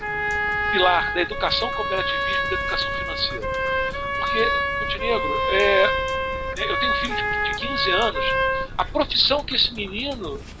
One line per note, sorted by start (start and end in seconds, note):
0.00 1.30 G#4
1.30 3.41 C#5
3.41 3.92 C5
3.92 4.98 C#5
4.98 6.56 C5
6.57 7.09 C#5
7.09 7.60 G#4
7.60 8.12 C#5
8.13 8.66 C5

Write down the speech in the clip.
pilar da educação cooperativismo e da educação financeira. Porque, Montenegro, é, é eu tenho um filho de, de 15 anos, a profissão que esse menino